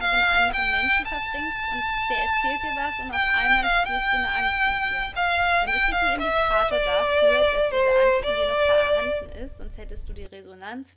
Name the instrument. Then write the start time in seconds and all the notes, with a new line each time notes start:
violin
0.00 F5
0.53 G5
1.04 A5
3.12 G5
3.63 F5
3.85 G5
5.15 F5
5.66 G5
5.92 F5
6.19 E5
6.70 D5
7.71 C5
8.23 D5